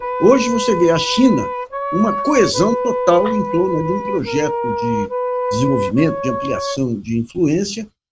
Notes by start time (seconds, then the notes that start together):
0.00 B4
1.69 C#5
2.52 B4
4.23 A#4
5.07 B4
5.93 C#5